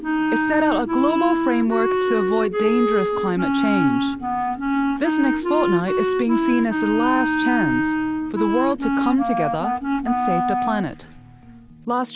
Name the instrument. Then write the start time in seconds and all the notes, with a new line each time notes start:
clarinet
0.00 D#4
0.85 E4
1.67 F#4
2.50 G#4
3.34 C#4
4.18 B3
4.56 C#4
5.00 D#4
5.41 F4
5.83 F#4
6.25 E4
6.67 D#4
8.32 E4
8.78 C#4
9.16 A#3
9.58 B3
9.80 C#4
10.02 B3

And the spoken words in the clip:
it set out a global framework to avoid dangerous climate change. This next fortnight is being seen as the last chance for the world to come together and save the planet. Last